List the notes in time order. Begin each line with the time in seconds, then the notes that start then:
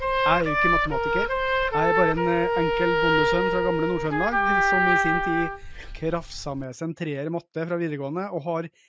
0.00 C5
0.44 D5
0.90 A#4
1.28 C5
1.71 A4
2.16 A#4
4.10 G#4
4.31 G4